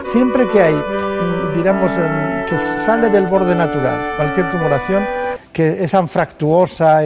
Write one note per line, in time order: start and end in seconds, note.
0.00 0.43 B3
0.00 0.82 F#4
0.00 1.66 B4
0.00 1.65 D5
0.47 0.85 A3
0.85 1.26 G3
0.85 1.65 G4
1.28 1.65 F#3
1.65 2.06 G3
1.65 2.47 C#4
1.65 3.30 A4
1.65 2.48 E5
2.08 2.47 F#3
2.47 2.88 E3
2.47 3.30 D4
2.47 4.93 F#5
2.92 3.32 D3
3.30 4.14 D4
3.30 4.54 A4
3.30 5.36 D5
4.16 4.57 C#4
4.56 5.36 B3
4.56 5.36 B4
4.93 5.34 G5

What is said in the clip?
Siempre que hay, mm, digamos, em, que sale del borde natural, cualquier tumoración, que es anfractuosa.